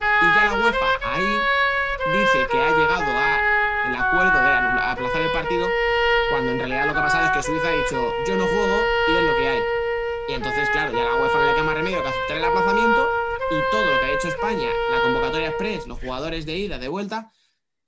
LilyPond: \new Staff \with { instrumentName = "oboe" } { \time 4/4 \tempo 4 = 121 gis'4 ais'8 c''8 cis''2 | c''4 ais'4 gis'2 | fis'2 b'4 ais'4~ | ais'4. gis'8 fis'4 b'4 |
ais'1~ | ais'4 gis'4 ais'2 | c''4 ais'2 c''4~ | c''4 ais'2. | }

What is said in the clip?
Y ya la UEFA ahí dice que ha llegado a el acuerdo de aplazar el partido, cuando en realidad lo que ha pasado es que Suiza ha dicho, yo no juego y es lo que hay. Y entonces, claro, ya a la UEFA no le queda más remedio que aceptar el aplazamiento y todo lo que ha hecho España, la convocatoria express, los jugadores de ida, de vuelta,